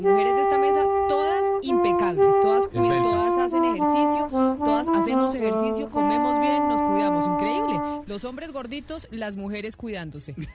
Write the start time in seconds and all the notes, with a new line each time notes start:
0.00 G4
1.63 F4
2.13 G4
2.71 F4
3.48 E4
3.75 D4
4.29 C4
4.57 D4
4.83 E4
5.07 C4
5.35 A3
5.91 D4